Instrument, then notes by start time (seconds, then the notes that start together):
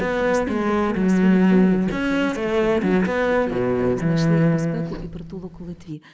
cello
0.00 B3
0.48 G#3
0.95 F#3
1.91 C#4
2.35 A3
2.82 F#3
3.05 B3
3.50 B2
4.00 E3